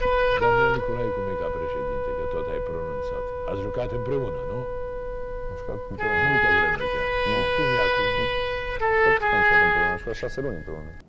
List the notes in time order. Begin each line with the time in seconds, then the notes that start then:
0.00 B4
0.40 A#4
0.77 B4
5.97 G#4
6.79 B4
8.80 A4
9.20 G#4